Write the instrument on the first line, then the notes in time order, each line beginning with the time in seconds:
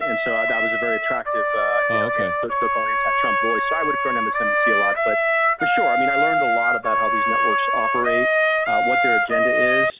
trumpet
0.00 E5
1.25 D5
2.49 C#5
4.33 D5
4.95 E5
5.59 F5
6.83 C#5
8.04 D#5
8.65 F5
9.30 D#5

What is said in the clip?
and so I, that was a very attractive, uh, you Oh, know, okay. so- so-called anti-Trump voice. So I would appear on MSNBC a lot, but but sure, I mean, I learned a lot about how these networks operate, uh, what their agenda is,